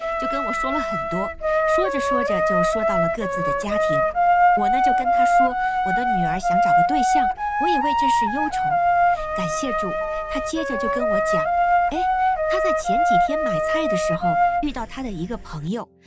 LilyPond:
\new Staff \with { instrumentName = "flute" } { \time 4/4 \tempo 4 = 131 e''2. dis''4 | cis''4 dis''4 e''4 cis''4 | dis''4 f''4 fis''4 f''4 | fis''2 f''4 fis''4 |
gis''4 ais''4 gis''8 fis''8 f''4 | dis''2. cis''4 | dis''4 f''4 fis''4 dis''4 | f''4 dis''2 f''4 | }